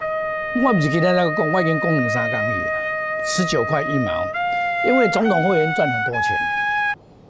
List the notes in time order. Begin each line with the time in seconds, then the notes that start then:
0.00 D#5
4.33 F5
5.24 F#5
6.12 G#5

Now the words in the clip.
我不是今天那个讲，我已经讲两三工去啊，十九块一毛。因为总统会员赚很多钱，